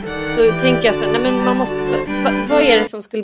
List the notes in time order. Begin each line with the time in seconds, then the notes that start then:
0.00 D#3 A4 F#5
0.06 D5
0.42 E3 G4 G5
0.83 D3 F#4 A5
1.24 G3 G4
1.65 D3 F#4
1.86 C5
2.05 G3 D4 B4 G5
2.47 A3 C4 A4 F5
2.67 B3 D4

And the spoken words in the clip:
så tänker jag så här, nej men man måste, vad, vad är det som skulle